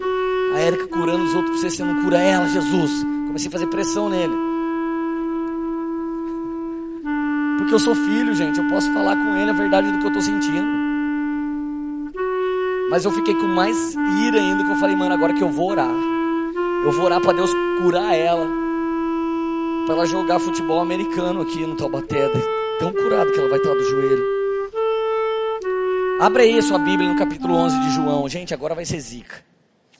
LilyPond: \new Staff \with { instrumentName = "clarinet" } { \time 4/4 \tempo 4 = 68 fis'4 e'4 d'2 | e'1 | d'1~ | d'4.~ d'16 fis'4 e'4 d'16~ |
d'4.~ d'16 e'4 f'4~ f'16~ | f'8. e'2.~ e'16~ | e'4 a'4 g'2 | a'4 fis'4 d'4 c'4 | }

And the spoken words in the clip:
A Érica curando os outros, você, você não cura ela, Jesus. Comecei a fazer pressão nele. Porque eu sou filho, gente, eu posso falar com ele a verdade do que eu estou sentindo. Mas eu fiquei com mais ira ainda que eu falei, mano, agora que eu vou orar. Eu vou orar para Deus curar ela para ela jogar futebol americano aqui no Taubaté. Tão curada que ela vai estar do joelho. Abra aí a sua Bíblia no capítulo 11 de João. Gente, agora vai ser zica.